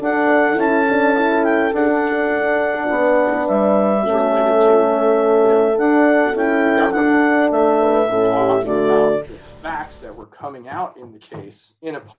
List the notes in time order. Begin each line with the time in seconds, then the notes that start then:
0.00 D4 A4 F#5
0.56 C#4 E4 A5
0.89 D4
1.14 E4
1.44 G5
1.72 D4 F#5
2.89 B3 B4
3.47 G3 E5
4.02 A3 C#4 A4
5.77 D4 F#5
6.32 C#4 E4 G5
6.91 D4 F#5
7.51 A3 E5
7.80 B4
8.07 A2 C#4 A4
8.37 G4
8.62 D3 A3 F#4 D5